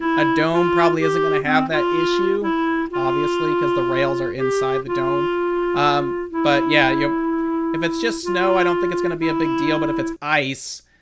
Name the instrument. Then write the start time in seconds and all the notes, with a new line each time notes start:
clarinet
0.00 E4
0.51 F4
0.98 G4
1.44 C4
1.70 F4
2.40 E4
2.90 F4
4.36 G4
4.85 F4
6.30 E4
8.23 F4
9.18 E4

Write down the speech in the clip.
A dome probably isn't going to have that issue, obviously, because the rails are inside the dome. Um, but yeah, you if it's just snow, I don't think it's going to be a big deal. But if it's ice,